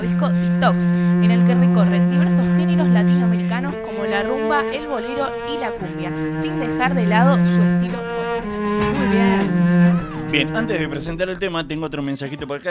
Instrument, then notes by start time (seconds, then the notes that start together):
cello
0.00 F3
3.70 A3
4.75 A#3
5.80 D#3
6.84 F3
7.91 A#3
8.42 G#3
8.95 G3
9.45 F3
10.00 D#3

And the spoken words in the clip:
disco Detox, en el que recorre diversos géneros latinoamericanos como la rumba, el bolero y la cumbia, sin dejar de lado su estilo pop. Muy bien. Bien, antes de presentar el tema, tengo otro mensajito por acá.